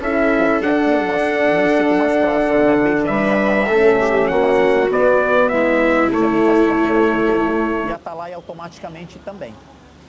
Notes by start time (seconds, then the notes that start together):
0.00 C#4 E4 A4 E5
0.61 D4 F#5
2.47 D3
3.05 G3 B4 E5
3.66 A3 C#4 A4
3.99 G4
4.27 A#3 F#4 F#5
4.89 B3 D5
5.48 G#3 E4 E5
6.10 A3 C#5